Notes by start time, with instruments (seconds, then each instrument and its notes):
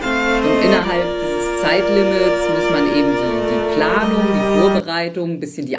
0.00 cello A3, viola C4, violin C5 F5
0.41 violin D#5
0.82 cello A#3, viola F4, violin A#4 D5
3.23 cello A3
3.99 cello G3, viola G4, violin D#5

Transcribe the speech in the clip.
Und innerhalb dieses Zeitlimits muss man eben die, die Planung, die Vorbereitung, ein bisschen die